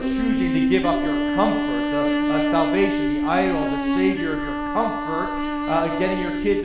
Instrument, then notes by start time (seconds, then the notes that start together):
viola
0.00 C4
0.83 D4
3.31 C#4
4.16 D4